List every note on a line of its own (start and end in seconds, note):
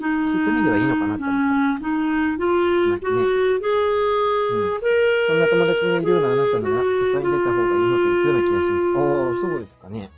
0.00 1.18 D#4
1.18 1.78 C#4
1.80 2.37 D#4
2.37 2.97 F4
3.02 3.59 F#4
3.59 4.79 G#4
4.81 6.01 A#4
6.02 6.62 G#4
6.62 7.21 F#4
7.21 9.61 F4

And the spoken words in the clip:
そういった意味ではいいのかなって思ったりしますね。うん。そんな友達にいるようなあなたなら、都会に出た方がうまくいくような気がします。おー、そうですかね。